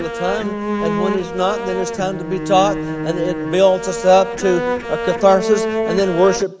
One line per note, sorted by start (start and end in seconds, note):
0.00 0.40 A#3
0.42 1.19 G#3
1.19 1.99 A#3
2.00 3.58 D#3
3.58 4.38 A#3
4.40 4.80 B3
4.80 5.19 A#3
5.19 5.99 A3
6.00 6.40 A#3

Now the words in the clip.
the time. And when He's not, then it's time to be taught. And it builds us up to a catharsis. And then worship